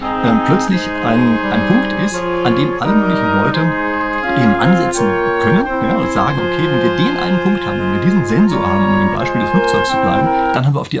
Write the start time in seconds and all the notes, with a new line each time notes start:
0.00 G#2 C4 D#4 G#4
0.68 G#3 D#4 G#4 C5
1.41 G3
2.10 F3 F4 C#5
2.82 G3 D#4 A#4 D#5
3.53 G#3 G#4 C5
4.21 C#4 F4 F5
4.58 C4
4.93 A#3 C#5 G5
5.64 C4 E4 C5
5.99 G#5
6.34 F3 F4
7.76 G#3
8.46 G3 C#5 A#5
9.18 G#3 C5 G#5
9.51 A#3
9.86 C4 E4 G5
10.24 A#4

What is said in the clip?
ähm, plötzlich ein, ein Punkt ist, an dem alle möglichen Leute eben ansetzen können ja, und sagen, okay, wenn wir den einen Punkt haben, wenn wir diesen Sensor haben, um dem Beispiel des Flugzeugs zu bleiben, dann haben wir auf die